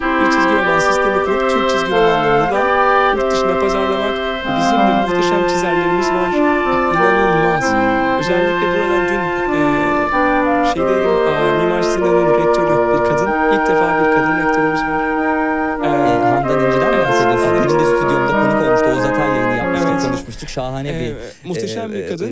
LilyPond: <<
  \new Staff \with { instrumentName = "flute" } { \time 4/4 \tempo 4 = 95 c''4 d''4 e''4 f''4 | g''4 e''2 f''4 | a''2. g''4~ | g''4 a''2. |
g''8 f''8 dis''2 d''4~ | d''4 g''2.~ | g''4 f''4 dis''4 f''8 dis''8 | cis''4 dis''4 c''4 cis''4 | }
  \new Staff \with { instrumentName = "oboe" } { \time 4/4 g'2 c''2 | d''4 c''2.~ | c''2 d''2 | c''2. d''4~ |
d''4 c''2 ais'4~ | ais'1~ | ais'2 c''2 | ais'2 gis'2 | }
  \new Staff \with { instrumentName = "clarinet" } { \time 4/4 e'4 g'2 a'4 | g'2. c'4 | f'1 | e'4 f'2. |
d'4 g'4 f'2~ | f'4 dis'2.~ | dis'4 f'4 g'4 f'4~ | f'4 dis'2 cis'4 | }
  \new Staff \with { instrumentName = "bassoon" } { \time 4/4 c'4 b4 c'4 a4 | b4 c'2 gis8 g8 | f4 f'8 e'8 d'8 c'8 ais4 | c'4 f4 f'4 d'4 |
b4 c'8 ais8 a4 ais4 | ais,4 dis2. | dis'4 d'4 c'4 a4 | ais8 gis8 g8 dis8 gis4 f4 | }
>>